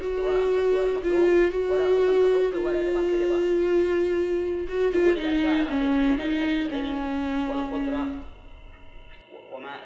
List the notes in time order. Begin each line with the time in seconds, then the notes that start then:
0.00 F#4
1.03 F4
1.51 F#4
2.53 F4
4.68 F#4
4.92 F4
5.17 D#4
5.69 C#4
6.18 D#4
6.70 C#4